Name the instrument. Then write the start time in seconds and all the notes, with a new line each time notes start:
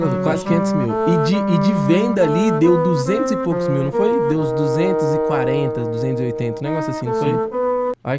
bassoon
0.00 F#3
0.44 G3
0.87 A3
1.30 G3
2.19 A3
2.61 B3
3.04 C4
3.49 F3
3.91 A#3
4.35 D#3
6.63 D#4
7.04 A3
7.50 B3